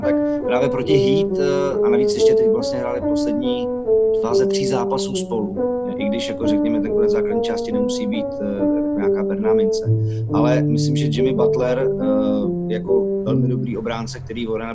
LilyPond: \new Staff \with { instrumentName = "tuba" } { \time 4/4 \tempo 4 = 140 d'4 b4 g4 fis4 | gis4 a4 cis'4 d'4 | b4 a4 g2 | fis4 b4 cis'4 d'4 |
gis4 ais4 b4 cis'4 | d'4 g4 a4 a,4 | d2 g8 a8 b8 g8 | c'4 f4 g4 c4 | }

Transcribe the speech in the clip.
tak právě proti Heat uh, a navíc ještě teď vlastně hráli poslední dva ze tří zápasů spolu. I když, jako řekněme, ten konec základní části nemusí být uh, jako nějaká berná mince. Ale myslím, že Jimmy Butler jako velmi dobrý obránce, který Warrena